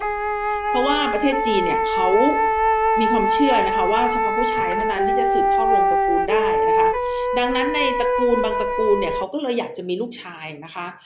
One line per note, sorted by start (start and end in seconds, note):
0.00 1.31 G#4
1.31 4.94 A4
4.95 6.27 G4
6.28 6.92 A4
6.92 9.23 B4